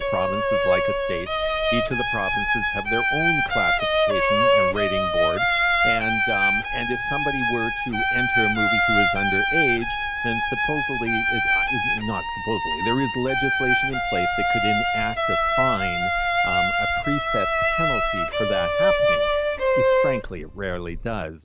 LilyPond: \new Staff \with { instrumentName = "violin" } { \time 4/4 \tempo 4 = 95 cis''2 dis''4 gis''4~ | gis''8 g''4 f''8 dis''8 cis''4 dis''8~ | dis''8 f''4 g''4 gis''4.~ | gis''8 g''4 f''4 g''4 gis''8~ |
gis''4. g''4 gis''8 ais''4~ | ais''4 g''4 f''2 | e''4 f''2 e''4~ | e''4 d''2 c''4 | }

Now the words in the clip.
province is like a state. Each of the provinces have their own classification and rating board, and um, and if somebody were to enter a movie who is underage, then supposedly, it, uh, not supposedly, there is legislation in place that could enact a fine, um, a preset penalty for that happening it, frankly, it rarely does,